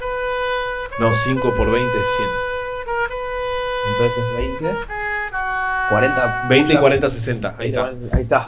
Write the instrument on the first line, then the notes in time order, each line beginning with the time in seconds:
oboe
0.00 B4
0.91 C#5
1.35 B4
2.86 A#4
3.09 B4
4.62 A#4
4.88 G#4
5.31 F#4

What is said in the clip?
No, 5 por 20 es 100. Entonces es 20. 40 20 y 40, 60. Ahí está. Ahí está.